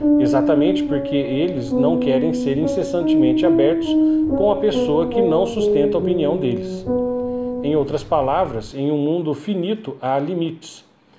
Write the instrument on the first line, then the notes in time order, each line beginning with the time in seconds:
tuba
0.00 D4
0.86 C#4
1.70 B3
2.61 C#4
2.99 D#4
3.41 E4
3.84 D#4
4.29 C#4
4.73 B3
5.12 A#3
5.55 G#3
6.00 F#3
6.86 B3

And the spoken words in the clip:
exatamente porque eles não querem ser incessantemente abertos com a pessoa que não sustenta a opinião deles. Em outras palavras, em um mundo finito há limites